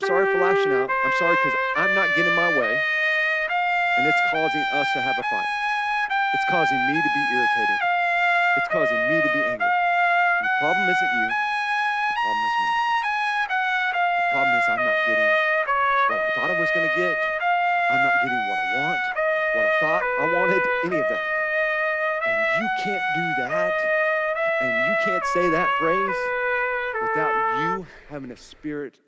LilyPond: \new Staff \with { instrumentName = "trumpet" } { \time 4/4 \tempo 4 = 69 g'4 c''4 d''4 dis''4 | f''4 g''4 gis''4 g''4 | gis''4 f''4 dis''4 f''4 | fis''4 gis''4 ais''4 gis''8 fis''8 |
f''4 dis''4 cis''8 dis''4. | f''4 fis''4 dis''4 b'4 | dis''4. e''8 fis''4 dis''4 | e''4 cis''4 b'4 a'4 | }